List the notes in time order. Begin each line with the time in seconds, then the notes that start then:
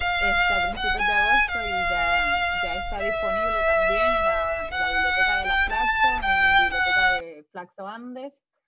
0.00 F5
0.76 F#5
0.98 G#5
1.48 F5
2.99 E5
4.71 F#5
5.44 G5
5.69 A5
6.22 G5
6.71 F#5